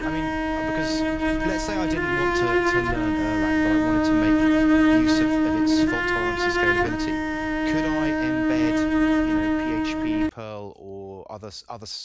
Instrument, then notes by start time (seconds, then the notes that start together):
cello
0.00 D#4
1.96 F4
2.94 D#4
5.87 F4
6.87 D#4